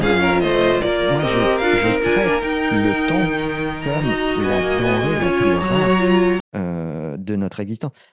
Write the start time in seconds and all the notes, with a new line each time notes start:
0.00 C#4 F4 G#4 F5
0.22 A#4
0.40 A3 C5 D#5
0.81 A#3 A#4 D5
1.19 C4 G4 D#5
1.57 D4 F4 F5
1.80 C4 D#4
2.03 D4 F4 G#5
2.21 A#3 D4
2.41 D#4 G5
3.20 D#3
3.80 A#5
4.02 D#4 F#4 D#5
4.43 B3 G#5
4.61 A#3
4.82 B3
5.01 G#3
5.19 C#4 F4 C#5
5.60 F#3 F#4 A#5
5.99 F4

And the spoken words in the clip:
Euh, moi, je, je traite le temps comme la denrée la plus rare euh, de notre existence.